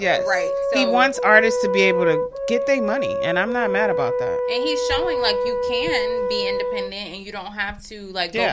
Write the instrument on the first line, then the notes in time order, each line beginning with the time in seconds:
horn
0.00 C#5
1.14 B4
2.31 C#5
3.46 B4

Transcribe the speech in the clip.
Yes. Right, he wants artists to be able to get their money, and I'm not mad about that. and he's showing like you can be independent and you don't have to like Yeah.